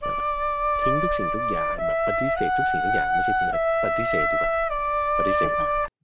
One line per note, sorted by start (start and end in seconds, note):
0.01 1.77 D5
1.77 2.35 E5
2.35 3.52 F#5
3.52 4.69 E5
4.69 5.87 D5